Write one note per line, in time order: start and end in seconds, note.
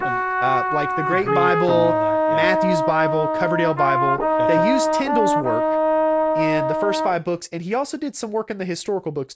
0.00 1.25 F#4
1.26 1.68 G#4
1.68 3.76 D#4
3.76 4.18 F4
4.21 5.04 D#4
5.06 5.43 D4
5.43 7.11 D#4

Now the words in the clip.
And uh, like the Great Greek Bible, that, yeah. Matthew's Bible, Coverdale Bible. They used Tyndale's work in the first five books, and he also did some work in the historical books